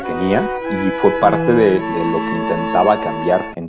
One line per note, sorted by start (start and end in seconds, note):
0.00 0.60 D#4
0.00 0.60 F#4
0.00 1.77 B4
0.00 0.59 F#5
0.60 3.54 E4
0.60 1.19 E4
0.60 1.80 G#5
1.22 1.79 E3
1.77 3.54 A3
1.77 3.54 C#5
1.77 3.54 A5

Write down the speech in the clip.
tenía y fue parte de, de lo que intentaba cambiar en